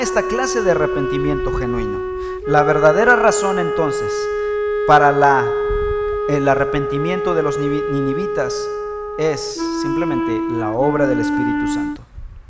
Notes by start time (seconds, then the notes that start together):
0.00 F#4
2.41 G#4
9.55 E4
10.77 D4